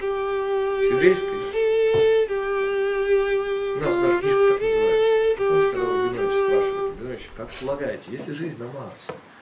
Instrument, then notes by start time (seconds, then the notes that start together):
violin
0.00 G4
1.52 A4
2.28 G4
3.84 F4
4.21 G4
4.60 A4
5.37 G4
5.74 F#4
6.16 G4